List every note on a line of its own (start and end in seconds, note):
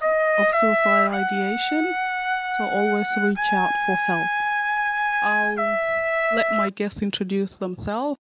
0.00 0.52 D#5
0.52 1.08 E5
1.12 3.34 F#5
3.35 5.57 G#5
5.57 6.68 E5